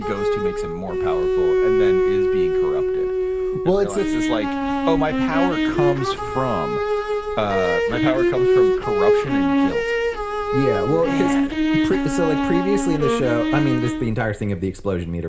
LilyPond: \new Staff \with { instrumentName = "viola" } { \time 4/4 \tempo 4 = 136 gis'2 fis'2~ | fis'1~ | fis'4 dis'4 cis'4. c'8 | cis'8 dis'8 f'8 fis'16 g'16 gis'2~ |
gis'4 ais'4 dis'8 f'8 fis'4 | gis'4 cis'4 ais'4 gis'4~ | gis'4 cis'4 dis'4 cis'4~ | cis'4. ais8 dis'2 | }